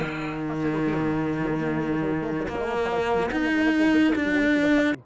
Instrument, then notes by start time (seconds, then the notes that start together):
cello
0.00 D#3
2.48 A#3
3.31 D#4
4.15 D4